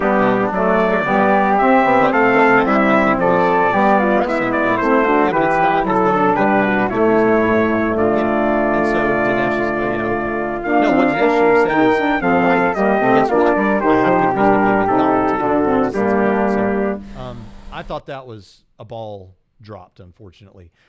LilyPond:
<<
  \new Staff \with { instrumentName = "trumpet" } { \time 4/4 \tempo 4 = 113 g'4 d''2 e''4 | f''4 e''4 d''2 | e''8 d''8 c''4 b'4 a'4 | b'4 cis''2 d''4~ |
d''1 | f''2 g''4 f''4 | dis''4 d''4 c''4 ais'4 | a'2 g'2 | }
  \new Staff \with { instrumentName = "flute" } { \time 4/4 d'2 g'2 | a'4 e'4 a'4 g'8 f'8 | e'4. fis'8 g'4 a'4 | g'8 fis'8 e'2 f'4~ |
f'1~ | f'4 ais'2 a'4 | g'4 f'8 ais'8 g'2~ | g'4 fis'4 d'2 | }
  \new Staff \with { instrumentName = "saxophone" } { \time 4/4 b4 a4 b4 c'4~ | c'2. b4~ | b4 c'8 d'8 e'4. d'8~ | d'4 a2.~ |
a1 | ais8 c'8 d'4 dis'8 d'8 c'4 | ais8 c'8 d'4 dis'4 d'4 | dis'4 d'8 c'8 ais2 | }
  \new Staff \with { instrumentName = "bassoon" } { \time 4/4 g4 fis4 g4 c'8 b8 | a4 g4 f4 g4 | gis4 a4 e4 fis4 | g4 a4 a,4 d4~ |
d1 | d'4 ais4 dis4 f4 | g8 a8 ais8 g8 dis8 f8 g4 | c4 d4 g2 | }
>>